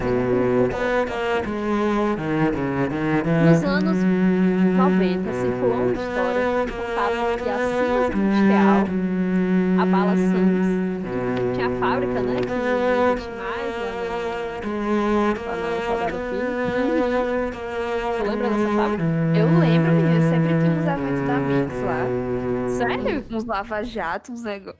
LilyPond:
\new Staff \with { instrumentName = "cello" } { \time 4/4 \tempo 4 = 83 b,4 b8 ais8 gis4 dis8 cis8 | dis8 e8 fis2~ fis16 b,8.~ | b,16 b4 ais4 b4 g8.~ | g16 fis2. b,8.~ |
b,4~ b,16 b4 ais4.~ ais16~ | ais16 gis4 ais4 b4.~ b16~ | b16 ais4 gis4 e4.~ e16~ | e4 cis4 b,2 | }